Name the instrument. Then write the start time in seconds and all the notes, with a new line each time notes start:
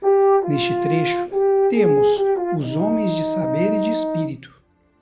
horn
0.02 G4
0.42 F4
1.31 G4
1.73 G#4
2.17 G4
2.36 F4
2.61 D#4